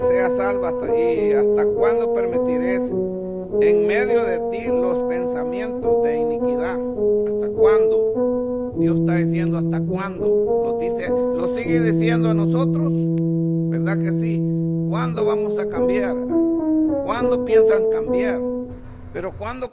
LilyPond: \new Staff \with { instrumentName = "tuba" } { \time 4/4 \tempo 4 = 103 b4. ais8 gis4 ais4 | b4 fis4 gis4 ais4 | b2 ais4 b4 | gis4 a4 b4 e4~ |
e4 fis8 gis8 ais4 b4 | e1~ | e2 gis4 b4 | e'8 dis'8 cis'8 b8 a4 b4 | }